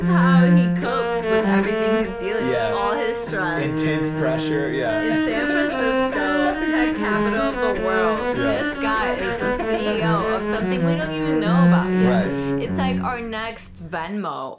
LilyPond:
\new Staff \with { instrumentName = "cello" } { \time 4/4 \tempo 4 = 147 f2 ais4 a8 g8 | a4 ais2. | dis1 | dis'4 d'4 c'4 d'4 |
dis'4 gis4 cis'8 b8 a4 | b8 cis'8 d'8 cis'8 b8 ais8 b8 a8 | gis8 e8 a8 gis8 fis8 e8 dis4 | f4 fis4 cis4 fis,4 | }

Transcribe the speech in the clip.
is how he copes with everything he's dealing Yeah. with, all his stress. Intense pressure. Yeah. in San Francisco, tech capital of the world. Yeah. This guy is the CEO of something we don't even know about yet. Right. It's like our next Venmo